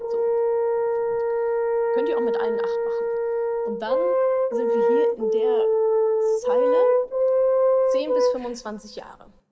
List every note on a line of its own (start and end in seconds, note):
0.00 3.87 A#4
3.87 4.51 C5
4.51 5.15 A#4
5.18 6.43 A4
6.43 7.07 B4
7.10 8.06 C5
8.06 8.38 B4